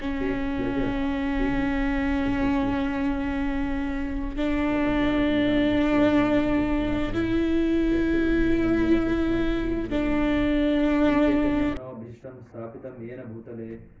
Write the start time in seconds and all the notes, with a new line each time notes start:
0.00 C#4
4.36 D4
7.13 E4
9.89 D4